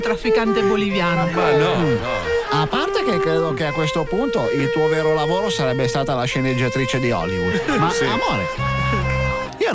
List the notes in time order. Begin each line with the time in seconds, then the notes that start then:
0.00 A#4
0.23 A4
0.44 G4
0.90 C5
1.33 A4
1.80 A#4
2.05 C5
2.24 A#4
2.45 G#4
2.71 G4
3.63 C5
4.06 A#4
6.31 C5
7.21 A#4
7.68 G#4
7.89 A#4
8.11 C5
8.58 C#5
9.02 C5